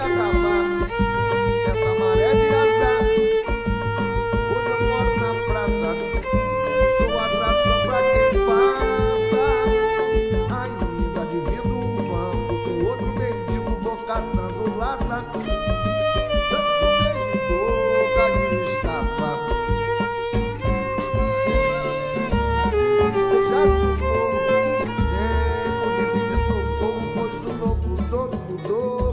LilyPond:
\new Staff \with { instrumentName = "violin" } { \time 4/4 \tempo 4 = 70 f'4 ais'4 a'2 | ais'2.~ ais'16 c''8.~ | c''16 d''4 c''8 g'8 a'4.~ a'16~ | a'16 ais'2.~ ais'8.~ |
ais'2 dis''4 d''4 | c''2 ais'2 | c''2 ais'8 gis'8 g'4 | c''4 ais'2. | }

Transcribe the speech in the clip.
acabar, essa maré de azar. Hoje eu moro na praça, sou atração pra quem passa. Ainda divido um banco com outro mendigo, vou catando lata. Tanto beijo em boca de estátua. Fui despejado do morro, nem pude pedir socorro, pois o novo dono mudou